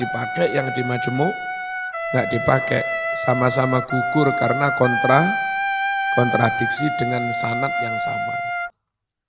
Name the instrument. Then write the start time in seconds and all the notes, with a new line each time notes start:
trumpet
0.00 F#5
1.92 E5
3.88 F5
4.83 G5
6.76 F5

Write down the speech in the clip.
dipakai, yang di majmu enggak dipakai. Sama-sama gugur karena kontra kontradiksi dengan sanat yang sama.